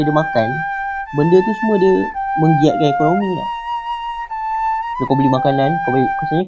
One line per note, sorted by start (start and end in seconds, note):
0.00 1.05 G5
1.05 2.13 A5
2.13 2.67 G5
2.67 3.19 F5
3.19 4.27 A#5
4.29 4.82 A5
4.82 4.94 A#5
4.94 5.08 B5
5.09 5.35 A5
5.35 6.41 G5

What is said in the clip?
dia makan benda tu semua dia menggiatkan ekonomi tau. Bila kau beli makanan kau bayar sebenarnya